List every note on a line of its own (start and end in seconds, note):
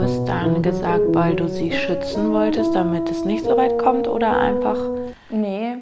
0.00 0.41 B2
0.41 0.63 E3
0.65 0.86 F#3
0.87 1.05 G#3
1.05 1.26 E3
1.26 1.69 F#3
1.70 2.13 C#4
2.13 2.56 D#4
2.57 3.43 E4
3.43 4.28 A#3
4.28 5.13 B3